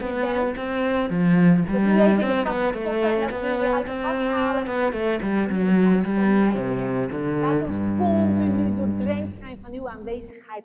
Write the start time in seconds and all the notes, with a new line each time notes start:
0.00 B3
0.56 C4
1.09 F3
1.68 G3
2.21 C4
2.46 B3
2.73 A3
3.31 B3
3.86 C4
4.66 B3
4.92 A3
5.22 G3
5.49 F#3
6.04 G3
6.54 C3
7.11 D3
7.67 G2